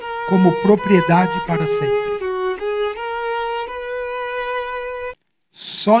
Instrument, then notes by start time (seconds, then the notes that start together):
violin
0.00 A#4
0.77 B4
1.10 A#4
1.49 G#4
2.20 F#4
2.59 G#4
2.96 A#4
3.67 B4